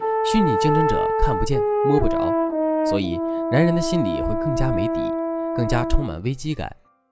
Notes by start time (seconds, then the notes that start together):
0.00 A4
1.51 G#4
2.00 E4
2.50 D#4
3.02 E4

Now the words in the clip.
虚拟竞争者看不见摸不着，所以男人的心里会更加没底，更加充满危机感。